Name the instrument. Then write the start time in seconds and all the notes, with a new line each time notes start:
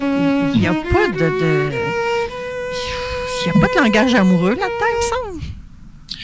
violin
0.00 C#4
0.60 D#4
0.84 F4
1.14 F#4
1.70 A#4
2.29 B4
4.58 A#4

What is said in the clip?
il n'y a pas de. de- Il n'y a pas de langage amoureux là-dedans, il me semble.